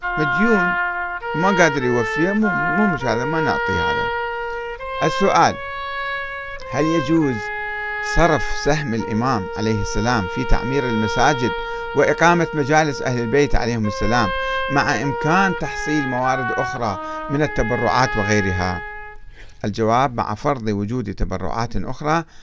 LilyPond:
\new Staff \with { instrumentName = "oboe" } { \time 4/4 \tempo 4 = 100 f'2 ais'4 a'4 | f'4 ais'2. | c''4 cis''2 c''4 | gis'2. ais'4~ |
ais'1~ | ais'2. c''4~ | c''4 ais'4 gis'4 fis'4 | dis'4 gis'2. | }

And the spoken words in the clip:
مديون وما قادر يوفيه مو مش هذا ما نعطي هذا. السؤال هل يجوز صرف سهم الإمام عليه السلام في تعمير المساجد وإقامة مجالس أهل البيت عليهم السلام مع إمكان تحصيل موارد أخرى من التبرعات وغيرها. الجواب مع فرض وجود تبرعات أخرى